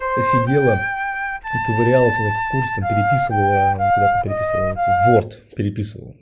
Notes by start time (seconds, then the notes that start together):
0.00 C5
0.46 G5
1.43 A5
2.81 F5
3.29 G5
3.77 F5
4.26 D#5
4.75 F5